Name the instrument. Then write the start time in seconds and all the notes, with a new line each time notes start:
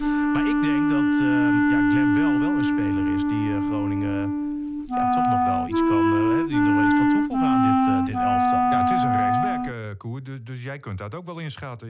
clarinet
0.00 D4
4.87 B3
5.68 E4
6.48 D4
7.28 C4
8.10 B3